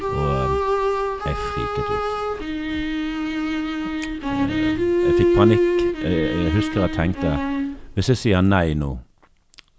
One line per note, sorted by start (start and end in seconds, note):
0.00 1.19 G4
1.20 2.38 G#4
2.40 4.18 D#4
4.22 4.48 C#4
4.48 4.77 D#4
4.77 5.94 F4
5.94 7.13 D#4
7.14 7.74 C#4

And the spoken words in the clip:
Og eh, jeg friket ut. eh, jeg fikk panikk. Jeg, jeg husker jeg tenkte hvis jeg sier nei nå,